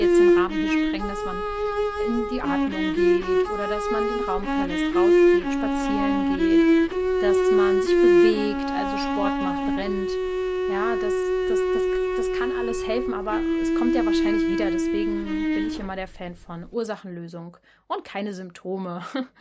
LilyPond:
\new Staff \with { instrumentName = "viola" } { \time 4/4 \tempo 4 = 122 f'4 dis'4 gis'2~ | gis'4 cis'8 dis'8 f'8 fis'8 gis'4~ | gis'4 cis'8 dis'8 f'4 cis'4~ | cis'4 e'4 fis'2 |
f'4 cis'2. | fis'1~ | fis'2. e'4~ | e'2. dis'4 | }